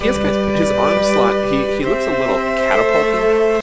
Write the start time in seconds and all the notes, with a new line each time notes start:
0.00 G3 G4 B4 D5
1.80 C4 C5 E5
2.72 A3 A4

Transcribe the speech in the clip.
he has his his arm slot. He he looks a little catapulty.